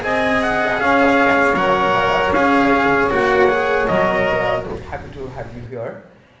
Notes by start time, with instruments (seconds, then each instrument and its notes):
0.00 double bass C4, cello G#4, saxophone D#5, trumpet G#5
0.42 trumpet F#5
0.80 double bass C#4, saxophone C#5, trumpet F5
1.54 double bass F#3, cello A#4, trumpet F#5
2.32 double bass C#4, cello G#4, trumpet F5
3.10 double bass A#3, cello F#4, trumpet F#5
3.49 cello G#4
3.87 double bass F#3, cello A#4, trumpet D#5